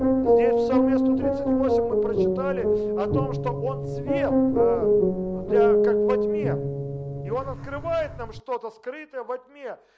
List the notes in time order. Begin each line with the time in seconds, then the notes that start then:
0.00 C4
0.25 A#3
0.71 C4
1.21 C#4
1.45 C4
1.68 A#3
1.90 G#3
2.16 F#3
2.63 G#3
3.11 C#3
4.06 C#4
4.29 C4
4.55 A#3
4.79 G#3
4.99 F#3
5.48 G#3
6.43 C#3